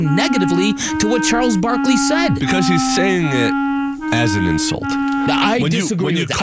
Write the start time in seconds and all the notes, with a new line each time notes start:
0.00 C#4
0.84 D#4
1.63 C#4
2.40 C4
3.18 C#4
3.97 D#4
4.79 C#4